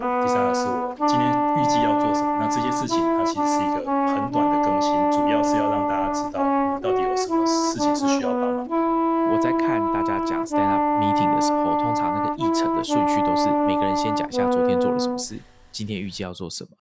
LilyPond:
\new Staff \with { instrumentName = "saxophone" } { \time 4/4 \tempo 4 = 126 b2 d'2~ | d'2 e'4 d'4 | cis'4 d'2.~ | d'4~ d'16 cis'4 fis'4 e'8.~ |
e'16 d'8 cis'8 b4 e'4.~ e'16~ | e'2 d'2~ | d'2 e'4 d'4~ | d'2 b2 | }